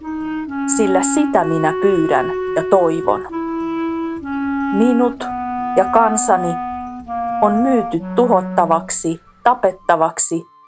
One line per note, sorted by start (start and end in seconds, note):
0.00 0.46 D#4
0.46 1.38 C#4
1.38 3.26 F#4
3.29 4.20 E4
4.20 5.14 C#4
5.18 7.04 B3
7.04 7.96 A#3
7.96 8.89 F#3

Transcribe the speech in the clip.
sillä sitä minä pyydän ja toivon. Minut ja kansani on myyty tuhottavaksi, tapettavaksi